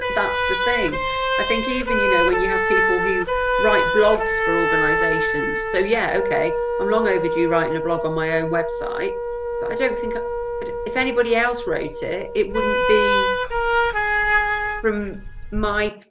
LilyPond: \new Staff \with { instrumentName = "oboe" } { \time 4/4 \tempo 4 = 129 b'2 c''2 | b'4 a'2 b'4~ | b'4 a'2.~ | a'4 ais'2.~ |
ais'1~ | ais'1~ | ais'2. b'4~ | b'4 ais'4 gis'2 | }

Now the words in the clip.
that's the thing i think even you know when you have people who write blogs for organizations so yeah okay i'm long overdue writing a blog on my own website but i don't think if anybody else wrote it it wouldn't be from my